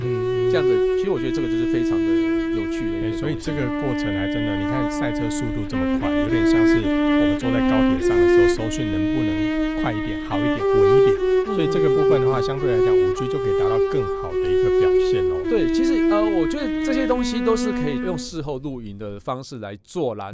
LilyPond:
\new Staff \with { instrumentName = "viola" } { \time 4/4 \tempo 4 = 105 fis'2 e'2~ | e'2 d'2~ | d'2 c'8 d'8 e'4 | d'4 c'4 f'4 dis'4~ |
dis'2 d'8 g'4 fis'8 | g'2 fis'4 g'4~ | g'4 fis'2 e'4~ | e'4 dis'4 b2 | }